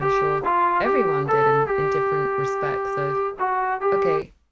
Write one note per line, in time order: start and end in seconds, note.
0.01 0.43 G4
0.44 0.84 F4
0.84 1.26 G4
1.28 1.66 A4
1.66 3.34 G4
3.39 3.80 F#4
3.80 4.22 G4